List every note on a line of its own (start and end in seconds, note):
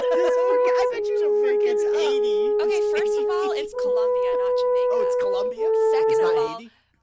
0.00 0.92 B4
0.94 3.71 G#4
3.72 5.56 B4
5.56 6.47 A4